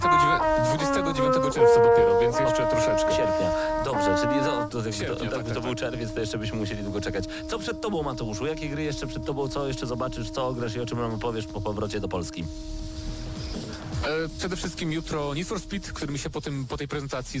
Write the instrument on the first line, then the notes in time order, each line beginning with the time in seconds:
trombone
0.01 F4
0.40 D#4
0.79 C#4
1.15 C4
1.57 A#3
2.32 D#4
3.94 D4
4.68 D#4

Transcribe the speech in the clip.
29, 29 czerwca dopiero, więc jeszcze troszeczkę. Sierpnia. Dobrze, czyli to, to, jakby Sierpnia, to, tak, tak, to był tak. czerwiec, to jeszcze byśmy musieli długo czekać. Co przed tobą, Mateuszu? Jakie gry jeszcze przed tobą? Co jeszcze zobaczysz? Co ograsz i o czym nam opowiesz po powrocie do Polski? E, przede wszystkim jutro Need for Speed, który mi się po, tym, po tej prezentacji